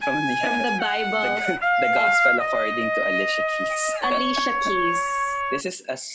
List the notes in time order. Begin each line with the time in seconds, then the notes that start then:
0.00 G#5
0.80 F#5
1.60 F5
2.39 D#5
4.01 C#5